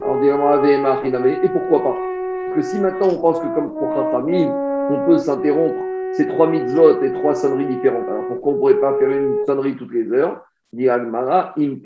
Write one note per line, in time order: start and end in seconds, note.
0.00 1.04 G#4
1.04 3.15 F#4
3.17 3.68 E4
3.68 4.20 D#4
4.20 5.25 C#4
5.25 8.41 F#4
8.44 9.48 G#4